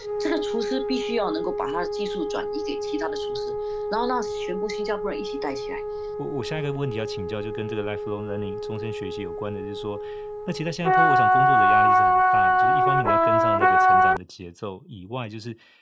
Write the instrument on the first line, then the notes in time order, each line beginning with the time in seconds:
trombone
0.00 G#4
10.84 F#4
13.06 E4
13.61 F#4